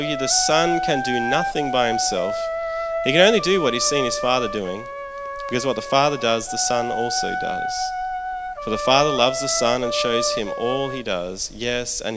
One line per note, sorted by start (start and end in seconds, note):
0.00 0.29 E5
0.29 0.91 F#5
0.91 1.52 G5
1.53 2.14 F#5
2.14 3.36 E5
3.36 4.59 D5
4.62 6.44 C#5
6.44 8.56 F#5
8.56 9.17 D5
9.17 9.78 E5
9.80 10.41 D5
10.44 11.05 C#5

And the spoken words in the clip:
you, the Son can do nothing by himself. He can only do what he's seen his Father doing, because what the Father does, the Son also does. For the Father loves the Son and shows him all he does, yes, and